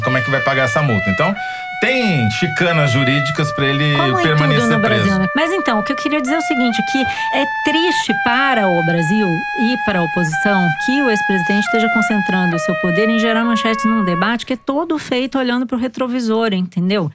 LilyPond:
\new Staff \with { instrumentName = "trumpet" } { \time 4/4 \tempo 4 = 134 d''2 e''4 fis''4~ | fis''2 e''4. d''8~ | d''1~ | d''2 f''4 g''4 |
a''2 g''2 | gis''2. g''4 | gis''2 f''4 gis''4 | dis''2 cis''2 | }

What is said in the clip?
Como é que vai pagar essa multa? Então, tem chicanas jurídicas para ele Como permanecer tudo no preso. Brasil, né? Mas então, o que eu queria dizer é o seguinte: que é triste para o Brasil e para a oposição que o ex-presidente esteja concentrando o seu poder em gerar manchetes num debate que é todo feito olhando para o retrovisor, entendeu?